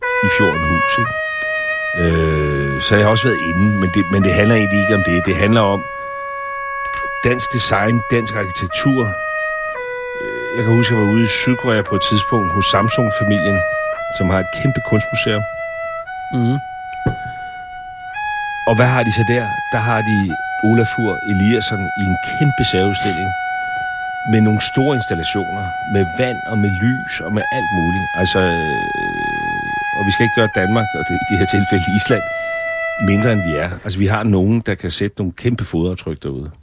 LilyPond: \new Staff \with { instrumentName = "trumpet" } { \time 4/4 \tempo 4 = 57 b'8 cis''8 dis''4 cis''2 | dis''4 cis''2.~ | cis''16 dis''4 b'2 cis''8.~ | cis''16 dis''4 e''2 fis''8.~ |
fis''4~ fis''16 gis''2 fis''8.~ | fis''1~ | fis''2 gis''2~ | gis''4 fis''4. e''4. | }